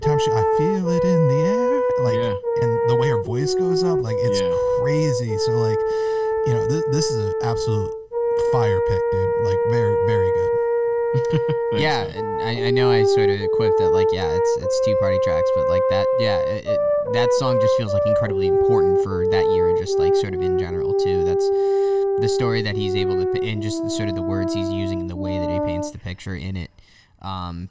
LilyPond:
\new Staff \with { instrumentName = "horn" } { \time 4/4 \tempo 4 = 74 a'4 b'2 ais'4 | fis'4 b'4. a'4.~ | a'2 ais'2~ | ais'2. a'8 g'8~ |
g'8 a'4 ais'8 c''2~ | c''8 d''8 b'8 c''8 d''8 g'4 a'8~ | a'8 g'8 fis'8 g'2~ g'8 | fis'4 e'2 d'4 | }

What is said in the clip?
time she, I feel it in the air, like, Yeah. and the way her voice goes up, like it's Yeah. crazy. So like, you know, th- this is an absolute fire pick, dude. Like very, very good. yeah, and I, I know I sort of equipped that like yeah, it's it's two party tracks, but like that yeah, it, it, that song just feels like incredibly important for that year and just like sort of in general too. That's the story that he's able to and just the, sort of the words he's using and the way that he paints the picture in it um,